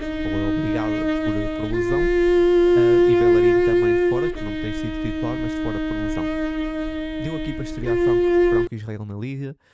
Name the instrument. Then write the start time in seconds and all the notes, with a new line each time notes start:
viola
0.00 D#4
1.72 F4
4.35 D#4
7.84 F4